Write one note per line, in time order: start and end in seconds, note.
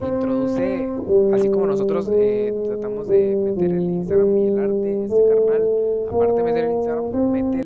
0.00 1.02 C4
1.07 2.04 G3
2.04 3.06 G#3
3.07 3.56 G3
3.56 4.07 F3
4.09 5.08 G3
5.08 6.10 A3
6.11 7.12 A#3
7.13 7.63 C4